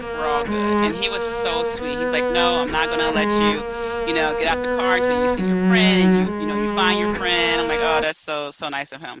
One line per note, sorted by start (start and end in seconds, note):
0.00 0.45 A#3
0.47 0.90 G#3
0.90 1.78 A#3
1.78 2.67 B3
2.70 3.13 A#3
3.13 3.55 G#3
3.55 4.44 A#3
4.48 5.38 B3
5.38 6.26 F#3
6.26 7.15 G#3
7.16 8.04 A#3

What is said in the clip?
We're all good. And he was so sweet. He's like, no, I'm not going to let you, you know, get out the car until you see your friend and you, you know, you find your friend. I'm like, oh, that's so, so nice of him.